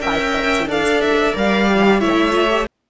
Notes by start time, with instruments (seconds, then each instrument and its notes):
0.00 cello C#4, viola A#4, violin E5 G5
0.67 cello D4, viola A4, violin D5 F5
1.01 violin E5
1.34 cello G3, viola A#4, violin F5
1.67 viola G4
1.99 cello A3, viola E4, violin C#5 E5
2.31 viola F4
2.49 viola G4